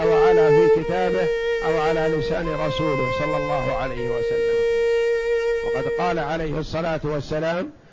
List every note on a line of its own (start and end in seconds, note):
0.00 0.80 A4
0.80 2.40 A#4
2.43 3.96 C5
3.96 6.36 A#4